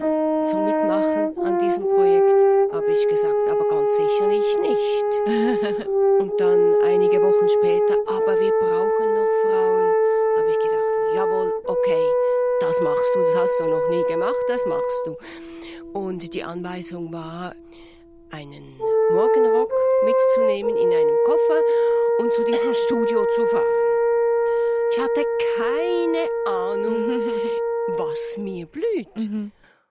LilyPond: \new Staff \with { instrumentName = "horn" } { \time 4/4 \tempo 4 = 67 dis'4. f'8 g'4 gis'4~ | gis'2~ gis'8 g'8 gis'4~ | gis'4 a'2.~ | a'4 b'2.~ |
b'4 e'2.~ | e'4 a'4 c''4 ais'4~ | ais'1~ | ais'1 | }